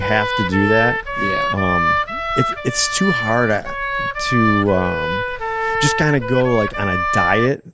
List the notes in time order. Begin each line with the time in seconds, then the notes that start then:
0.00 B4
0.51 A4
1.05 C#5
1.56 D5
2.06 E5
2.56 D5
3.64 C#5
4.14 D5
4.66 B4
5.39 A4
6.20 B4
6.44 C#5
6.73 D5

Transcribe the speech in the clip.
have to do that. yeah, um, it's it's too hard uh, to um, just kind of go like on a diet